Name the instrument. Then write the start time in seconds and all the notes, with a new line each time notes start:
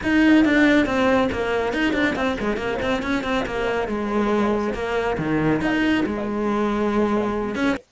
cello
0.03 D#4
0.44 D4
0.85 C4
1.32 A#3
1.73 D#4
1.93 D4
2.15 C4
2.39 G#3
2.56 A#3
2.82 C4
3.02 C#4
3.23 C4
3.46 A#3
3.88 G#3
4.73 A#3
5.18 D#3
5.61 D#4
6.06 G#3
7.55 C#4